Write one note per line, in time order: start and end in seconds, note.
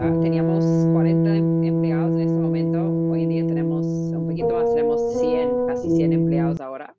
0.00 4.39 E3
4.39 5.13 A#3
5.13 5.83 B3
5.83 6.56 E3